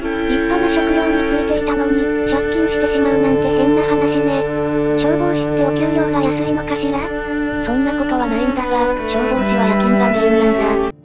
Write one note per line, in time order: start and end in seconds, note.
0.00 1.56 C#4
0.00 1.56 E4
0.00 8.58 A4
0.00 1.57 G5
1.57 3.11 D4
1.57 10.13 D4
1.57 9.36 F#5
3.11 7.01 D3
7.02 8.19 D4
8.19 8.57 C#4
8.57 8.96 B3
8.57 10.14 B4
8.98 9.37 A3
9.37 10.13 G3
9.37 10.91 E5
10.13 10.91 A3
10.13 10.91 C#4
10.13 10.53 A4
10.56 10.91 G4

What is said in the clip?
立派な職業についていたのに、借金してしまうなんて変な話ね。消防士ってお給料が安いのかしら？そんなことはないんだが、消防士は夜勤がメインなんだ。